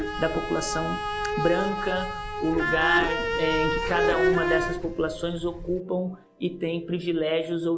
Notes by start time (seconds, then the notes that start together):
0.00 G#4
2.59 F4
3.03 A#4
3.91 G#4
4.13 F#4
4.34 F4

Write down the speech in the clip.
da população branca, o lugar é, em que cada uma dessas populações ocupam e tem privilégios ou